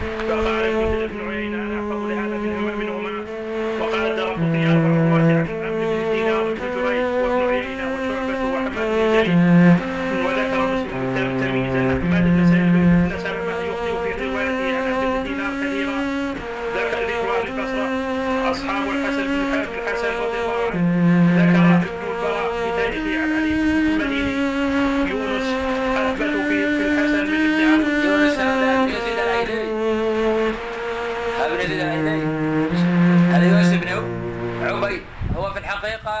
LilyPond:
\new Staff \with { instrumentName = "cello" } { \time 4/4 \tempo 4 = 55 a4 gis2 a4 | e4 a4 b4 c'4 | a8 f8 c'4 c4 f4 | ais4 c'4 cis'4 ais4 |
c'4 cis'4 ais4 f4 | ais4 dis'4 cis'4 c'4 | d'4 dis'8 d'8 c'8 ais8 a4 | ais4 dis4 f4 ais,4 | }